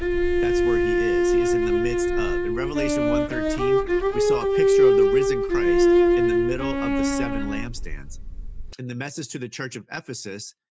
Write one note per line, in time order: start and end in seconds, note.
0.00 2.73 F4
2.73 3.29 D4
3.30 3.57 D#4
3.57 3.85 G4
3.87 4.01 F4
4.01 4.13 G4
4.13 4.40 G#4
4.40 5.49 G4
5.49 6.57 F4
6.57 7.67 C#4